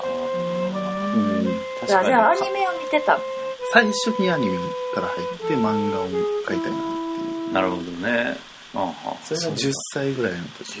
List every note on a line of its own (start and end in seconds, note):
0.00 0.71 C5
0.72 1.43 D5
1.43 3.57 C5
3.58 5.36 B4
5.39 6.08 A4
6.08 6.44 G#4
6.44 7.87 E4